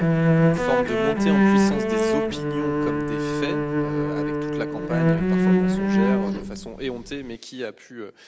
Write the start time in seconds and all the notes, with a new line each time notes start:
0.00 E3
0.56 B3
0.87 A3
1.16 G3
1.72 A3
2.30 D3
4.89 E3
5.19 F#3
5.75 G3